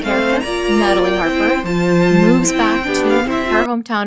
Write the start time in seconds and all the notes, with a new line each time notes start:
0.00 A3 C4 C5 F5
0.39 A#3 D5 A#5
0.46 F4
1.03 G5
1.22 C4 E4 C5
1.63 F3 F4 A5
2.41 E4 G5
2.47 C4
2.83 B3 D4 G4
3.08 F5
3.25 C4 E4 C5 E5
3.46 F4